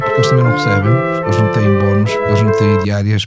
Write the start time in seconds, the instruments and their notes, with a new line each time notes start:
0.00 tuba A3, trombone A4, horn C5, trumpet E5
0.22 trombone G4
0.39 tuba D3, trombone F4, trumpet F5
0.61 horn B4
0.81 tuba E3, trombone G4, horn C5, trumpet E5
1.21 tuba F3, trombone A4, trumpet D5
1.63 tuba G3, trombone G4
2.03 tuba G#3, trombone E4, horn B4, trumpet E5
2.44 tuba A3, horn A4, trumpet C5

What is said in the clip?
porque eles também não recebem, porque eles não têm bónus, porque eles não têm diárias,